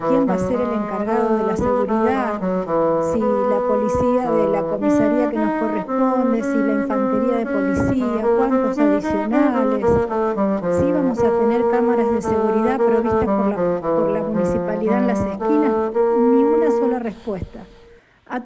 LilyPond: \new Staff \with { instrumentName = "bassoon" } { \time 4/4 \tempo 4 = 113 e8 fis8 gis4 a4 b8 a8 | gis8 fis8 e4 b2 | e4 d'4 dis'4 c'4 | cis'4 c'4 cis'4 gis8 ais8 |
c'8 d'8 dis'8 d'8 c'8 ais8 a8 g8 | f4 ais2 a4 | ais8 a8 g8 f8 e4 f4 | g4 a4 ais2 | }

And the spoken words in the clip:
quién va a ser el encargado de la seguridad, si la policía de la comisaría que nos corresponde, si la infantería de policía, cuántos adicionales, si vamos a tener cámaras de seguridad provistas por la, por la municipalidad en las esquinas, ni una sola respuesta. A